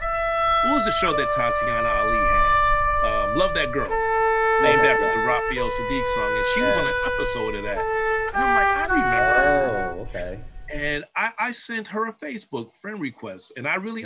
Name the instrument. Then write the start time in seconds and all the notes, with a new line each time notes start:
oboe
0.00 E5
1.11 D5
3.88 A4
5.56 B4
7.75 A4
8.33 G4
8.87 F#4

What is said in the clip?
what was the show that Tatiana Ali had? Um, Love That Girl, named Okay, after yeah. the Raphael Saadiq song, and she was on an episode of that. And I'm like, I remember her. Oh, okay. And I, I sent her a Facebook friend request, and I really Mhm.